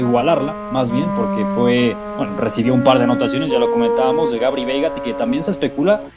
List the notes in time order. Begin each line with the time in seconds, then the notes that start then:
0.00 G#3
0.87 G3
1.74 G#3
2.61 C#4
3.47 A#3
4.33 C#3